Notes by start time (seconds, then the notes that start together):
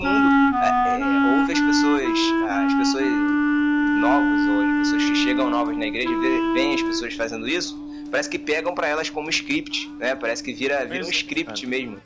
0.03 C#4
0.51 B3
0.98 C#4
1.50 D4
2.00 E4
2.48 C#4
2.97 D4
6.02 E4
7.03 D4